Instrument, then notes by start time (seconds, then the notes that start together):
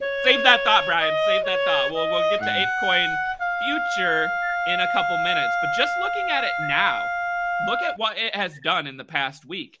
clarinet
0.00 C#5
0.98 D#5
1.43 C#5
1.93 D#5
2.40 F#5
3.38 F5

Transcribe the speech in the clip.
Save that thought, Brian. Save that thought. We'll we'll get to mm. ApeCoin future in a couple minutes. But just looking at it now, look at what it has done in the past week.